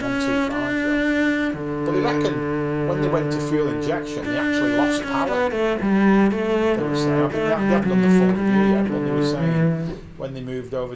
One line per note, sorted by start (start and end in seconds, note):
0.00 0.51 C#4
0.51 1.53 D4
1.53 4.23 D3
4.24 5.01 D4
5.03 5.27 C#4
5.27 5.51 B3
5.51 5.76 A3
5.81 6.31 G3
6.31 6.79 A3
6.79 7.30 D3
7.32 7.57 A3
7.57 7.83 G3
7.83 8.34 F#3
8.34 8.85 G3
8.88 9.37 D3
9.37 9.88 E3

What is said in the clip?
125s though. But they reckon when they went to fuel injection, they actually lost power. They were saying, I mean, they haven't done the full review yet, but they were saying when they moved over